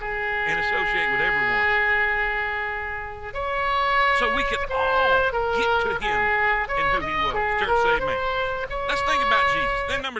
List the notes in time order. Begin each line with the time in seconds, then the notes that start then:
0.00 G#4
3.33 C#5
4.69 C5
5.32 A#4
6.01 G#4
6.68 C#5
7.00 D#5
7.33 G#4
7.67 A#4
7.99 C5
8.69 C#5